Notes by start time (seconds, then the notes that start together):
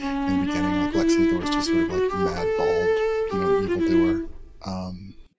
0.00 C#4
0.46 D4
0.92 E4
1.42 D4
1.66 E4
1.90 F#4
2.09 G4
2.37 A4
3.30 G4
3.67 F4
3.78 E4